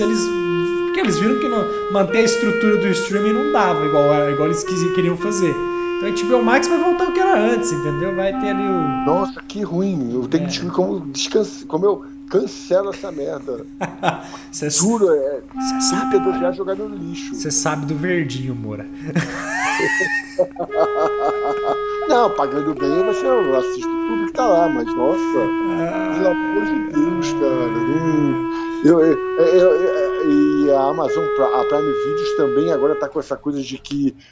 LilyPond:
\new Staff \with { instrumentName = "clarinet" } { \time 4/4 \tempo 4 = 58 f'4 gis'4 ais'4 gis'4~ | gis'8 fis'8 f'2. | c'4 cis'2.~ | cis'2. c'4 |
cis'1 | gis'2 fis'4 e'8 dis'8 | e'4 dis'4 e'2 | fis'2 gis'2 | }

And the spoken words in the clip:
Eles. Porque eles viram que não, manter a estrutura do streaming não dava, igual, igual eles queriam fazer. Então a HBO Max vai voltar o que era antes, entendeu? Vai ter ali o. Nossa, que ruim. Eu tenho é. que descobrir como descansar. Como eu Cancela essa merda. Cê Juro, é. Você sabe. reais jogar no lixo. Você sabe do verdinho, Moura. Não, pagando bem, mas eu assisto tudo que tá lá, mas nossa, ah, pelo amor de Deus, cara. Não, eu, eu, eu, e a Amazon, a Prime Videos também agora tá com essa coisa de que,